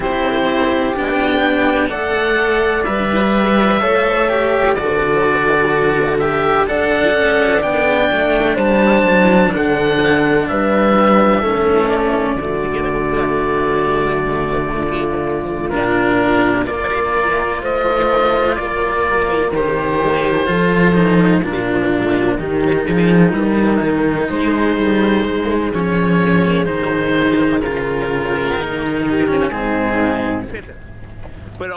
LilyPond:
<<
  \new Staff \with { instrumentName = "oboe" } { \time 4/4 \tempo 4 = 63 c''4 g''4 fis''4 e''4~ | e''4 d''4. e''8 fis''4 | g''4 a''4 fis''4 e''4~ | e''8 d''2.~ d''8~ |
d''8 ais'4 d''4 dis''4 d''8~ | d''8 c''2 ais'4.~ | ais'4. c''4. cis''4 | c''4 ais'2 gis'4 | }
  \new Staff \with { instrumentName = "horn" } { \time 4/4 g'2 d''2 | cis''4 a'2 d''4~ | d''4 c''4 a'4 b'4 | a'4 fis'2~ fis'8 f'8~ |
f'4. ais'4 c''4 ais'8~ | ais'4. a'4 f'4 g'8 | gis'8 ais'4 gis'2~ gis'8~ | gis'2~ gis'8 g'8 dis'4 | }
  \new Staff \with { instrumentName = "cello" } { \time 4/4 e'4 d'4 a'4 b'4 | a'8 g'8 fis'4. g'8 a'4 | d'1 | cis'4 a2.~ |
a8 d'4 f'2~ f'8~ | f'8 g'4 f'8 dis'8 d'4 dis'8~ | dis'2. cis'4 | dis'4 f'4 dis'8. cis'16 c'4 | }
  \new Staff \with { instrumentName = "cello" } { \time 4/4 c'4 b4 a4 g4 | a4 d2 d'8 cis'8 | b8 a8 g8 fis8 d4 g4 | a4 d2.~ |
d8 ais,4 ais4 a4 ais8~ | ais8 dis4 f4 ais,4 dis8 | f8 g8 dis8 gis8 g8 gis8 f4 | dis4 cis4 dis4 gis,4 | }
>>